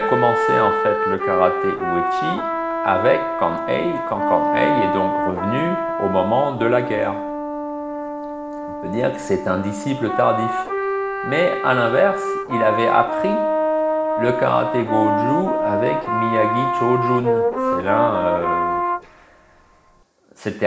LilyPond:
\new Staff \with { instrumentName = "trombone" } { \time 4/4 \tempo 4 = 101 a'2 g'4 fis'4 | e'2. d'4~ | d'4 e'2 d'4~ | d'1~ |
d'4 fis'4 g'2~ | g'4 f'4 dis'2~ | dis'4 d'4 dis'4 f'4~ | f'4 ais8 c'8 d'8 dis'8 f'4 | }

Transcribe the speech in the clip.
commencé en fait le karaté uechi avec Kanhei quand Kanhei est donc revenu au moment de la guerre. On peut dire que c'est un disciple tardif. Mais à l'inverse, il avait appris le karaté goju avec Miyagi Chojun. C'est l'un, euh, c'était